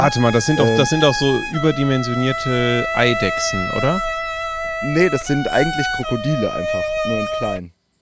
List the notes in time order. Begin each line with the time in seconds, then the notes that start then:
0.00 G#5
1.53 E5
5.25 F#5
6.03 D#5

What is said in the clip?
Warte mal, das sind doch, ähm, das sind doch so überdimensionierte Eidechsen, oder? Nee, das sind eigentlich Krokodile einfach, nur in klein.